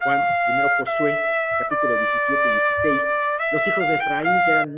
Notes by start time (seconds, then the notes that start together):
0.00 F5
0.85 E5
1.69 D5
3.38 E5
3.80 F5
4.00 G5
4.24 F5